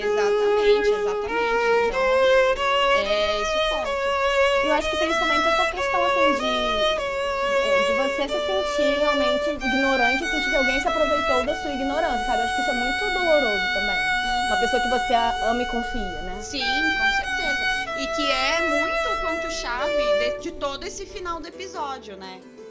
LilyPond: \new Staff \with { instrumentName = "violin" } { \time 4/4 \tempo 4 = 94 gis'2 ais'4 c''4 | cis''8. dis''4~ dis''16 cis''4. dis''8 | e''4 cis''4 dis''4 cis''4~ | cis''4 d''2 g''4 |
fis''4 e''4 fis''2~ | fis''1~ | fis''2 g''4 fis''4 | e''2. d''4 | }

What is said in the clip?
Exatamente, exatamente. Então, é esse o ponto. E eu acho que principalmente essa questão, assim, de. É, De você se sentir realmente ignorante e sentir que alguém se aproveitou da sua ignorância, sabe? Eu acho que isso é muito doloroso também. Uma pessoa que você ama e confia, né? Sim, com certeza. E que é muito o ponto-chave de, de todo esse final do episódio, né?